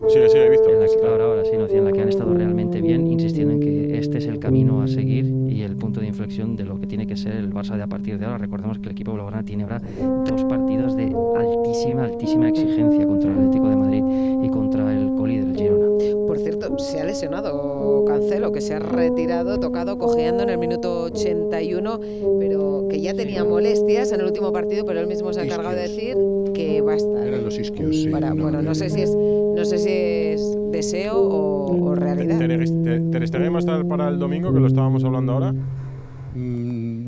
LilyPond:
\new Staff \with { instrumentName = "tuba" } { \time 4/4 \tempo 4 = 54 a4. g8 f8 e8 d4 | c4 g2.~ | g4 c'4 ais4 dis'8 d'8 | c'2 gis4 cis'4 |
gis4 b4 ais4 gis4 | g4 gis2~ gis8 g8 | gis4 dis4 gis2 | g8 f8 e4 f4 c4 | }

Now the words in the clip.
Sigue, sigue, Víctor. En la que, ahora, ahora sí, no, en la que han estado realmente bien, insistiendo en que este es el camino a seguir y el punto de inflexión de lo que tiene que ser el Barça de a partir de ahora. Recordemos que el equipo blaugrana tiene ahora dos partidos de altísima, altísima exigencia contra el Atlético de Madrid y contra el colíder, el Girona. Por cierto, se ha lesionado Cancelo, que se ha retirado, tocado, cojeando en el minuto 81, pero que ya tenía molestias en el último partido, pero él mismo se ha encargado de decir que va a estar. Eran los isquios, sí. bueno, no sé si es no sé si es deseo o, realidad. ¿Ter Stegen va a estar para el domingo, que lo estábamos hablando ahora? Mm,